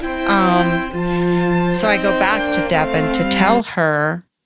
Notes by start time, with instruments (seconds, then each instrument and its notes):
0.00 cello C4, viola E4, violin C5 G5
0.92 cello F3, viola F4, violin A5
1.82 cello C4, viola D#4, violin G5
2.29 cello A#3, viola D4
2.70 cello A3, viola C4, violin F5
3.20 cello G3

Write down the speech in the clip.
Um, so I go back to Devin to tell her